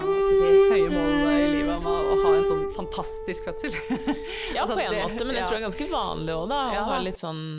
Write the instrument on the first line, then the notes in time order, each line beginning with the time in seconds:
viola
0.00 G4
0.89 D4
1.82 G4
2.71 A4